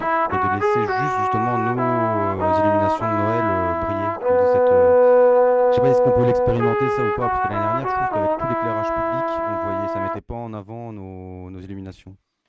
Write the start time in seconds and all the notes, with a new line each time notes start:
0.00 E4
0.30 F#4
0.60 G#4
0.88 F#4
1.77 E4
2.40 D#4
3.00 E4
4.21 B3
6.59 G#4
7.21 F#4
7.52 E4
7.83 F#4
8.11 D#4
8.38 E4